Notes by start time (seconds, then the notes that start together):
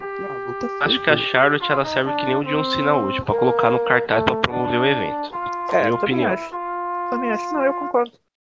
0.00 G4
1.60 F4
1.83 D#4
2.04 D4
2.44 C4
3.28 A#3
4.08 A3
4.49 D4
5.32 F4
6.11 E4
6.51 F4